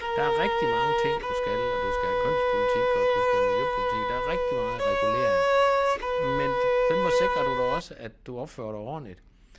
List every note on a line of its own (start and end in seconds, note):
0.00 1.20 A#4
1.22 4.78 B4
4.78 5.98 C#5
6.01 7.81 B4